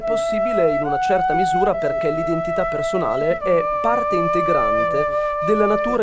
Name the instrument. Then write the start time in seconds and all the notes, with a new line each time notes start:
flute
0.00 E5
0.84 F#5
1.71 E5
3.40 D5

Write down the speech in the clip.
possibile in una certa misura perché l'identità personale è parte integrante della natura